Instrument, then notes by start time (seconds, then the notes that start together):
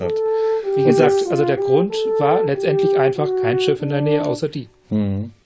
horn
0.00 A4
0.63 G4
1.24 F4
1.56 G4
1.89 A4
2.53 G4
3.15 F#4
3.79 D4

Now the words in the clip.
hat. Wie und gesagt, das, also der Grund war letztendlich einfach kein Schiff in der Nähe außer die. Mhm.